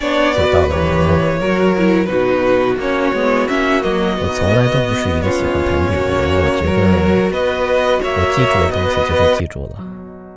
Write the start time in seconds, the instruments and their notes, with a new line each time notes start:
0.00 cello B3, viola D4, violin C#5 D5
0.34 viola F#4, violin B4
0.70 cello E3, viola G4, violin C#5
1.39 cello F#3, viola F#4, violin A#4
1.77 viola E4
2.05 cello B2, viola D#4, violin F#4 B4
2.77 cello A#3, viola C#4, violin C#5
3.13 cello G#3, viola B3
3.48 cello A#3, viola C#4, violin E5
3.81 cello F#3, viola A#3, violin D#5
4.16 cello B3, viola B3
5.21 viola C#4, violin F4 C#5
5.93 cello A#3, violin F#4
6.63 cello F#3, viola F#4, violin A#4
7.30 cello B3, violin B4 D#5
8.01 cello A#3, violin C#5 E5
8.69 cello B3, violin D#5
8.76 violin B4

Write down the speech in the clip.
就到了年末。我从来都不是一个喜欢盘点的人，我觉得我记住的东西就是记住了，